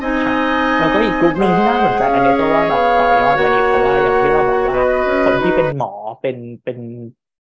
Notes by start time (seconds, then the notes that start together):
0.00 C4 D#4 D#5 G#5
1.34 G#3 G#4 C5 F#5
2.00 C#4 C#5 F5
2.37 D#5
2.69 B3 F5
3.34 A#3 F#4 F#5
4.71 B3 B4 D#5
5.05 C#4
5.37 D#4 B4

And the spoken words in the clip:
ค่ะแล้วก็อีกกลุ่มหนึ่งที่น่าสนใจ อันนี้ตัวว่าแบบต่อยอดมาอีกเพราะว่าอย่างที่เราบอกว่าคนที่เป็นหมอเป็นเป็น